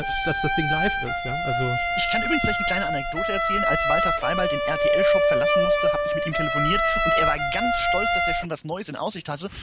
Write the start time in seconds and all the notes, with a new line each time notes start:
0.00 G5
1.06 F5
3.15 E5
4.21 D5
6.32 E5
7.37 F5